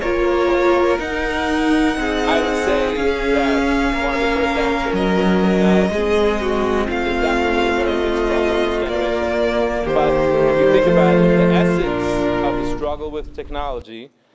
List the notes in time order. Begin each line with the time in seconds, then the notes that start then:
0.00 A#3 F4 A#4 C#5
0.98 D#4 F#5
1.96 C4 G#4
2.95 C#4 F5
3.92 A#3 A#4
4.92 F#3 D#5
5.89 G#3 C4 G#4
6.41 F#4
6.86 A3 F4 F5
7.85 D#5
8.87 A#3 D5
9.83 D#3 G4 C5
10.31 A3
10.59 G3
10.83 F3 A3 F4
11.79 A#2 D4 A#4